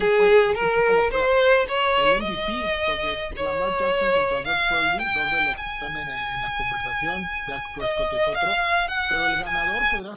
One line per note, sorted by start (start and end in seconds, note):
0.00 0.54 G#4
0.54 1.10 A#4
1.11 1.66 C5
1.68 2.20 C#5
2.20 3.31 D#5
3.36 4.44 C#5
4.44 4.98 F5
4.98 5.54 G5
5.57 7.79 G#5
7.80 8.34 D#5
8.34 8.88 F5
8.88 9.43 F#5
9.45 10.00 G#5